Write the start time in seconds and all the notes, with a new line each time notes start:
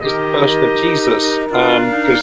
0.00 D#3 G4 A#4 D#5
0.75 D#4
1.49 D4 F4 F5
1.87 D#4